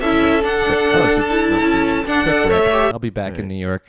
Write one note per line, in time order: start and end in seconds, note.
0.00 0.43 C#4
0.00 0.41 E4
0.00 2.25 A4
0.00 0.43 E5
0.41 1.27 D4
0.41 1.61 D4
0.41 1.20 F#5
1.20 2.06 A5
1.29 2.05 E4
1.61 2.04 C#4
2.05 2.48 D4
2.05 2.26 D4
2.05 2.50 F#5
2.25 2.69 A4
2.25 2.46 D5
2.48 2.91 A3
2.48 2.91 C#5
2.48 2.91 E5
2.72 2.91 G4